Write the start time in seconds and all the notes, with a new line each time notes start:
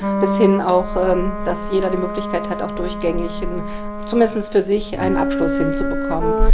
0.00 G3
0.63 G#3
4.94 C#4
6.19 A3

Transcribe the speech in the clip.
bis hin auch, ähm, dass jeder die Möglichkeit hat, auch durchgängig in, zumindest für sich einen Abschluss hinzubekommen.